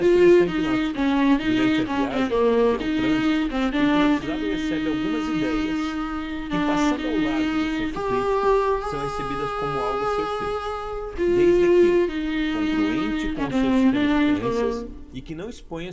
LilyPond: \new Staff \with { instrumentName = "viola" } { \time 4/4 \tempo 4 = 129 f'4 dis'4 cis'4 dis'4 | cis'8 c'8 ais4 dis'4. c'8 | d'4 dis'2.~ | dis'2 d'4 dis'4~ |
dis'4 g'2 gis'4~ | gis'1 | f'2 dis'2~ | dis'8. cis'16 c'4 d'4 ais4 | }